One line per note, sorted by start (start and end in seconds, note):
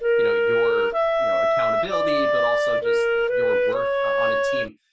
0.00 0.92 A#4
0.92 1.86 E5
1.88 2.82 D5
2.82 3.29 A#4
3.29 3.73 B4
3.73 4.67 C#5